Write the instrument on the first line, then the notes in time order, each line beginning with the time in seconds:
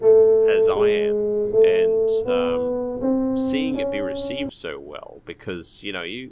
tuba
0.01 A3
0.74 G#3
1.51 A3
2.25 B3
3.01 C4
3.74 C#4